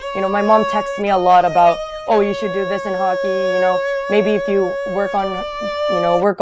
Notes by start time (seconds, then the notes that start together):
0.00 C#5
1.06 D#5
2.10 C#5
5.18 D5